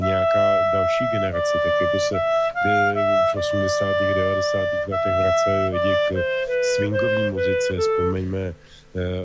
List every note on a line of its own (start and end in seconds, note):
0.00 1.32 E5
1.32 2.11 D5
2.11 2.52 E5
2.54 2.94 F5
2.94 3.35 E5
3.35 4.88 D5
4.91 5.71 E5
5.71 6.12 D5
6.13 6.47 C5
6.47 6.88 B4
6.91 7.31 C5
7.35 7.75 B4
7.75 8.16 A4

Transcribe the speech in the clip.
nějaká další generace, tak jako se v 80. 90. letech vraceli lidi k swingové muzice, vzpomeňme eh,